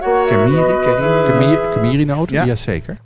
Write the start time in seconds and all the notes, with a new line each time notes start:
0.00 A#3 F#4 C#5 F#5
0.25 E5
0.49 B3 B4 D#5
0.97 E3 G#4 E5